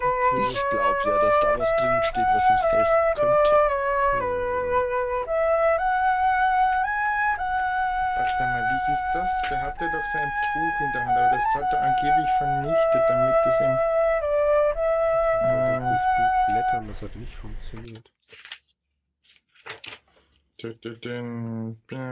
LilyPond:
\new Staff \with { instrumentName = "flute" } { \time 4/4 \tempo 4 = 114 b'4 cis''4 d''4 e''4 | fis''4 e''4 d''4 cis''4 | b'2 e''4 fis''4~ | fis''4 gis''4 fis''2~ |
fis''2~ fis''8 gis''4.~ | gis''4 fis''8 gis''16 a''16 fis''2 | e''2. d''4 | e''2 fis''2 | }